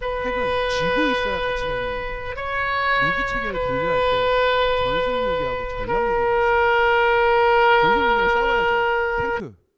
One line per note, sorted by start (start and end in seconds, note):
0.01 2.35 B4
2.35 3.53 C#5
3.53 5.87 B4
5.87 9.40 A#4